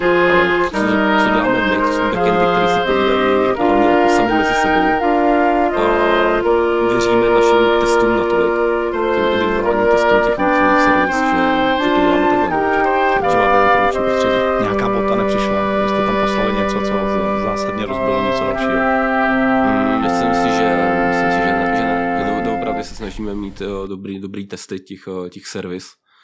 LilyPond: <<
  \new Staff \with { instrumentName = "flute" } { \time 4/4 \tempo 4 = 84 c''4 dis''4 c''4 f''4 | dis''4 f''4 g''4 f''4 | dis''4 d''2.~ | d''8 c''4 d''4 g''4.~ |
g''8 a''4 g''4 f''4 dis''8~ | dis''8 d''2.~ d''8~ | d''4 e''2. | f''1 | }
  \new Staff \with { instrumentName = "oboe" } { \time 4/4 gis'4 ais'4 c''8 ais'8 c''4~ | c''4 ais'2. | c''4 ais'2.~ | ais'8 c''4 ais'4 d''4 c''8~ |
c''4. ais'8 c''8 d''4 c''8~ | c''8 b'2.~ b'8~ | b'4 c''4 g'2 | a'1 | }
  \new Staff \with { instrumentName = "clarinet" } { \time 4/4 f'4 dis'2 gis'4 | g'4 f'4 dis'4 f'4~ | f'1~ | f'2~ f'8 d'4 dis'8~ |
dis'8 f'4 g'2~ g'8~ | g'1~ | g'2 c'2~ | c'1 | }
  \new Staff \with { instrumentName = "bassoon" } { \time 4/4 f4 g4 gis4 f4 | c'4 d'4 dis'4 d'4 | a4 ais2.~ | ais8 a4 ais4 b4 c'8~ |
c'8 d'4 dis'4 b4 c'8~ | c'8 g2.~ g8~ | g4 c4 c'4 c4 | f1 | }
>>